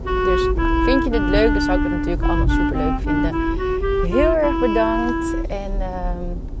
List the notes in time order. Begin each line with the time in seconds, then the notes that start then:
0.04 F#4
0.55 E4
1.08 D4
2.19 E4
2.46 D4
2.71 C4
3.04 D4
3.29 E4
3.56 F#4
3.80 G4
4.08 F4
4.40 E4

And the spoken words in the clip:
Dus nou, vind je dit leuk, dan zou ik het natuurlijk allemaal super leuk vinden. Heel erg bedankt en um,